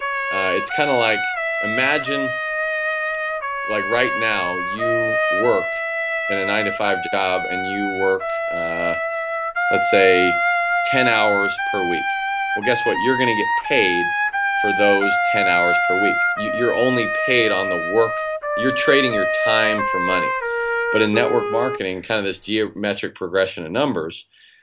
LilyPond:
\new Staff \with { instrumentName = "trumpet" } { \time 4/4 \tempo 4 = 88 cis''4 fis''4 e''4 dis''4~ | dis''4 cis''2 dis''4 | e''2 fis''2 | e''2 f''2~ |
f''4 g''4. gis''8 ais''4 | gis''4 g''4 f''2 | dis''2. d''4 | dis''4 c''4 ais'4 gis'4 | }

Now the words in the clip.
uh, it's kind of like imagine, like right now, you work in a nine to five job and you work, uh, let's say, 10 hours per week. Well, guess what? You're going to get paid for those 10 hours per week. You, are only paid on the work, you're trading your time for money. But in network marketing, kind of this geometric progression of numbers,